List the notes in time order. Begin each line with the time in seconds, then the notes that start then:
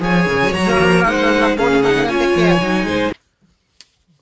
0.00 F3 G#4 C#5 G#5
0.25 C#3
0.51 F#3 F#4 A#5
0.79 F3
1.04 G#3 D#4 C5 F#5
1.56 C#3 C#4 G#4 F5
1.82 D#4 F#5
2.07 C#4 F4 C#5 G#5
2.35 F3
2.60 F#3 D#4
2.83 G#3 C5